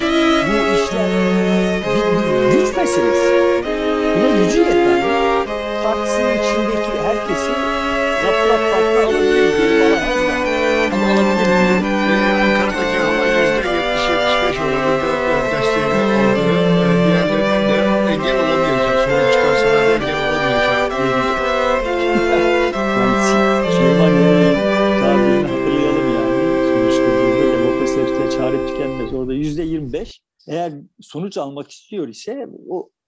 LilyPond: <<
  \new Staff \with { instrumentName = "violin" } { \time 4/4 \tempo 4 = 66 e''4 dis''2 cis''4 | dis''4 f''4 dis''2 | e''2 fis''4. g''8 | a''4 g''4 fis''4 f''4 |
e''2 d''2 | e''4 f''4 g''4 e''4 | f''4 e''4 d''2 | c''1 | }
  \new Staff \with { instrumentName = "violin" } { \time 4/4 dis''8 cis''4. c''4 ais'4 | gis'4. ais'8 c''2 | cis''2 a'4 b'4 | c''4 b'4 c''4 d''4 |
c''2. b'4 | c''2 d''4 c''4~ | c''8 b'8 c''2 b'4 | g'1 | }
  \new Staff \with { instrumentName = "viola" } { \time 4/4 e'8 gis'8 a'4 gis'8 fis'8 f'4 | dis'4 f'8 g'8 gis'2~ | gis'4 a'4 fis'8 e'8 d'4~ | d'2. g'4~ |
g'4 a'2 g'4~ | g'4 a'4 g'2 | f'4 g'4 a'4 g'8 f'8 | e'1 | }
  \new Staff \with { instrumentName = "cello" } { \time 4/4 cis'4 fis4 gis4 ais4 | c'4 cis'4 gis2 | cis'4 a4 d'8 cis'8 b8 a8 | g8 fis8 g4 a4 b4 |
c'8 b8 a8 g8 f4 g4 | c'4 b8 a8 b4 c'8 b8 | a4 g4 f4 g4 | c1 | }
>>